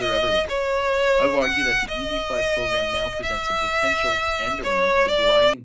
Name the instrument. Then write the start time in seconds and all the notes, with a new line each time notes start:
violin
0.00 D#5
0.49 C#5
1.41 F#5
1.87 D#5
3.22 E5
4.63 C#5
5.08 D5